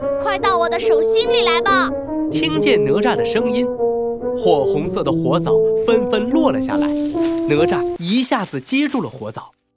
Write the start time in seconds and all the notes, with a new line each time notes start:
0.01 C#4
0.41 A#3
0.81 A3
1.25 A#3
1.69 C4
1.88 C#4
2.07 D#4
2.31 D#3
2.54 G#3
3.15 A#3
3.38 B3
3.77 A#3
4.21 B3
4.41 A3
4.61 G3
4.83 F#3
5.05 E3
5.46 A3
5.88 B3
6.30 C4
6.69 D4
7.14 E4
7.56 F4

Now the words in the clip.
快到我的手心里来吧！”听见哪吒的声音，火红色的火枣纷纷落了下来。哪吒一下子接住了火枣，